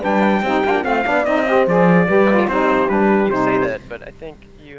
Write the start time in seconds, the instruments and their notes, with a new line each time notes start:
0.00 cello G3, saxophone D4, horn B4, trumpet G5
0.42 cello C4, saxophone D#4, horn G4
0.64 cello A#3, saxophone D4
0.83 cello A3, saxophone C4, horn C5, trumpet F5
1.04 cello B3, saxophone D4, horn D5
1.25 cello C4, saxophone D#4, trumpet D#5
1.44 saxophone G4, horn C5
1.66 cello F3, saxophone G#4, trumpet D5
2.06 cello G3, saxophone G4, horn B4
2.29 saxophone F4
2.47 cello C4, saxophone D#4, horn G4, trumpet C5
2.88 cello G3, saxophone D4, trumpet B4
3.29 cello C3, saxophone D#4, trumpet C5